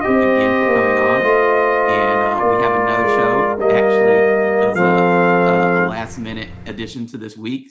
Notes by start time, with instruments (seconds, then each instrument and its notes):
0.00 trombone G4, trumpet D#5
0.06 tuba C4, horn C5
0.65 tuba A#3
1.22 tuba A3, trombone F4
2.38 tuba A#3, horn A#4, trumpet D5
3.01 tuba G#3
3.59 tuba G3, trombone A#3, trumpet D#5
4.73 tuba F3, trombone C4, horn A4, trumpet F5